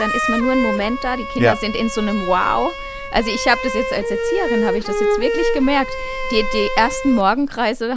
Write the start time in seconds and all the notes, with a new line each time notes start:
0.00 D#5
0.40 C5
0.82 C#5
3.19 C5
4.01 A#4
4.84 G#4
5.21 A#4
5.61 C5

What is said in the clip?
dann ist man nur einen Moment da. Die Kinder ja. sind in so einem Wow. Also ich habe das jetzt als Erzieherin, habe ich das jetzt wirklich gemerkt. Die, die ersten Morgenkreise